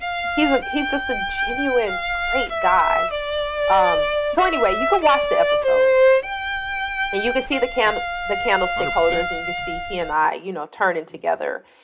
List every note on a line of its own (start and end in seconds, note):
0.00 0.61 F5
0.61 1.86 G5
1.86 2.49 F5
2.49 3.10 E5
3.10 4.35 D5
4.38 5.00 E5
5.02 5.62 D5
5.62 6.22 C5
6.22 7.47 G5
7.51 10.14 F5